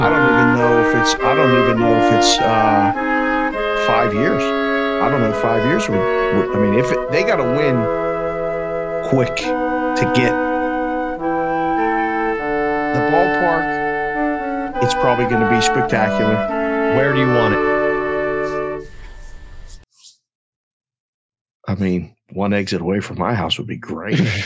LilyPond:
<<
  \new Staff \with { instrumentName = "flute" } { \time 4/4 \tempo 4 = 102 ais'2 dis''4 f''4 | g''4 gis''4 dis''4 e''4~ | e''2. dis''4 | e''1 |
fis''2. g''4~ | g''4 fis''2.~ | fis''4 g''4 fis''4 e''4~ | e''4 d''2. | }
  \new Staff \with { instrumentName = "oboe" } { \time 4/4 f'4 g'4 c''4 ais'4~ | ais'4 gis'4 c''4 cis''4~ | cis''4 b'4 cis''4 b'4~ | b'1~ |
b'1 | a'1~ | a'4 b'4 fis'4 b'4 | a'1 | }
  \new Staff \with { instrumentName = "clarinet" } { \time 4/4 d'4 dis'4 g'4 f'4 | dis'8 d'8 dis'4 gis'2~ | gis'2 fis'2 | gis'1 |
dis'2. e'4~ | e'4 d'2.~ | d'1 | cis'4 fis'2. | }
  \new Staff \with { instrumentName = "bassoon" } { \time 4/4 ais4 dis4 c'4 d'4 | dis'4 c'4 gis4 cis'4~ | cis'4 gis4 ais4 b4 | e1 |
b2. e4 | a4 d2. | d'8 cis'8 b4 a4 g4 | a4 d2. | }
>>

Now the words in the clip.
I don't even know if it's I don't even know if it's uh five years. I don't know if five years would, would I mean if it, they got to win quick to get the ballpark, it's probably going to be spectacular. Where do you want it? I mean, one exit away from my house would be great.